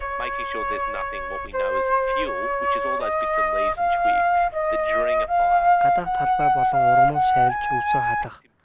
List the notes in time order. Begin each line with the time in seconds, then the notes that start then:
0.00 C#5
1.52 C5
2.25 C#5
3.00 D#5
3.76 F5
4.51 D#5
5.27 F5
6.03 F#5
6.73 F5
7.12 F#5
7.48 G#5